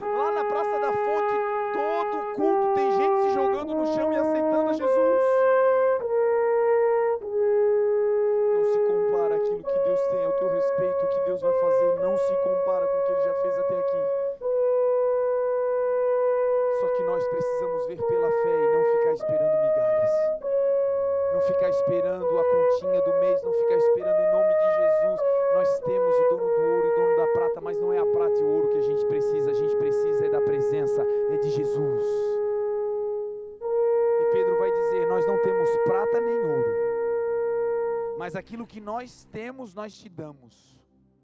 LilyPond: \new Staff \with { instrumentName = "horn" } { \time 4/4 \tempo 4 = 50 gis'2 g'4 dis'4 | c''4 ais'4 gis'2 | cis''4. c''8 cis''2 | b'2. ais'4 |
dis''4 cis''4. b'8 cis''8 ais'8 | dis''4 cis''8 b'8 ais'4 gis'4~ | gis'1 | ais'1 | }